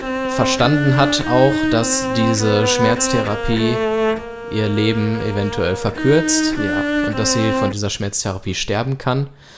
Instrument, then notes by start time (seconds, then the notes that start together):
cello
0.00 C4
0.62 D4
1.22 D#4
1.78 C4
2.38 B3
2.96 C4
3.27 A#3
3.58 A3
4.17 A#3
5.95 D#4
6.55 D4
7.12 C4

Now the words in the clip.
verstanden hat auch, dass diese Schmerztherapie ihr Leben eventuell verkürzt. Ja, und dass sie von dieser Schmerztherapie sterben kann.